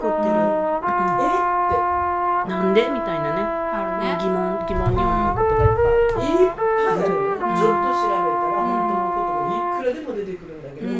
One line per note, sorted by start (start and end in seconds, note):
0.00 0.82 D#4
0.82 2.46 F4
2.47 4.93 E4
4.95 5.36 F4
5.36 5.76 A4
5.76 6.15 A#4
6.15 6.56 E4
6.57 6.98 A4
6.99 7.40 G4
7.40 9.87 F4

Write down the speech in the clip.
こってる、うん。え？なんで？みたいなね。あるね。疑問疑問に思うことがいっぱいある、いっぱいあるよね、うん。ちょっと調べたらうん。本当のことがいくらでも出てくるんだけどうん。